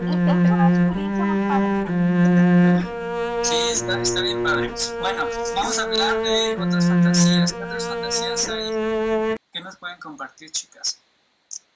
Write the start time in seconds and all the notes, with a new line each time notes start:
0.00 F3
0.92 G3
1.87 F3
2.81 A#3
3.76 A#2
4.68 A#3
5.64 A3
6.56 F3
7.49 A#3
8.47 A3